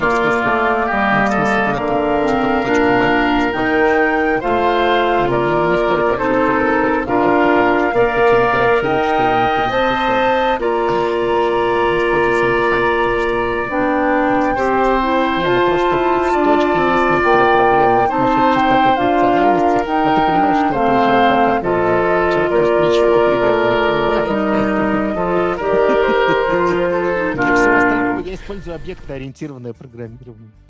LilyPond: <<
  \new Staff \with { instrumentName = "flute" } { \time 4/4 \tempo 4 = 68 d''4 dis''4 f''2 | g''4 f''4 d''4 c''8 ais'8 | f''2 g''4 a''4 | ais''2.~ ais''8 g''8~ |
g''4. a''2 g''8~ | g''8 a''8 g''8 f''4 g''4 f''8~ | f''8 dis''4 d''2 dis''8~ | dis''4 d''8 c''4. ais'4 | }
  \new Staff \with { instrumentName = "oboe" } { \time 4/4 f'4 g'8 a'8 ais'2~ | ais'4 c''4 ais'4 a'4 | ais'4 d''4 dis''2 | d''1~ |
d''8 c''2 d''4.~ | d''8 c''4. ais'4. c''8~ | c''8 a'4 ais'2~ ais'8~ | ais'8 a'8 ais'4. a'8 f'4 | }
  \new Staff \with { instrumentName = "clarinet" } { \time 4/4 ais2~ ais8 c'8 d'4 | dis'4 f'2 dis'4 | f'4 ais'2 c''4 | f'2.~ f'8 d'8~ |
d'8 g'8 e'8 f'2~ f'8~ | f'8 dis'4 f'4 dis'8 d'8 c'8~ | c'8 f'2. dis'8~ | dis'8 f'8 g'4 f'8. dis'16 d'4 | }
  \new Staff \with { instrumentName = "bassoon" } { \time 4/4 ais8 a8 g4 d4 ais,4 | dis4 a4 ais4 c'4 | d'4 ais4 dis'4 c'4 | ais2.~ ais8 b8~ |
b8 c'4 f'8 e'8 d'8 c'8 ais8~ | ais8 c'4 d'4 dis'4 a8~ | a8 f4 ais4 a4 g8~ | g8 f8 dis4 f4 ais,4 | }
>>